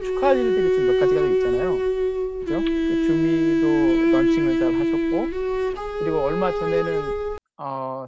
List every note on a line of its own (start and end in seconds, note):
0.00 2.46 F#4
2.46 5.32 E4
5.32 5.73 F#4
5.76 7.38 G#4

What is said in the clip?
축하할 일들이 좀몇 가지가 더 있잖아요. 그죠? 그 주미도 런칭을 잘 하셨고 그리고 얼마 전에는 어,